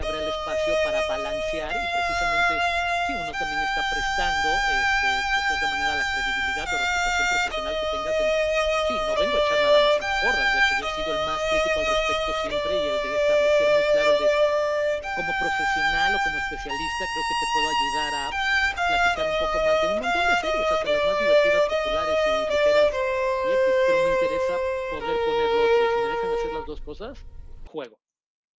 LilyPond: \new Staff \with { instrumentName = "violin" } { \time 4/4 \tempo 4 = 72 dis''2 f''2 | g''1 | f''4 dis''2 d''4 | g''4 dis''2 d''4~ |
d''2 g''2 | ais''2 g''8 f''8 dis''4 | f''8 dis''8 d''4 dis''4 d''8 c''8~ | c''2 ais'2 | }